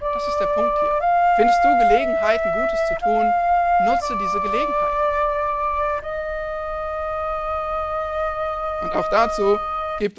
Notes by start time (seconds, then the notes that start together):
0.00 D5
1.00 F5
1.99 E5
3.01 F5
4.01 D5
6.02 D#5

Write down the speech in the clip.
Das ist der Punkt hier. Findest du Gelegenheiten, Gutes zu tun, nutze diese Gelegenheiten. Und auch dazu gibt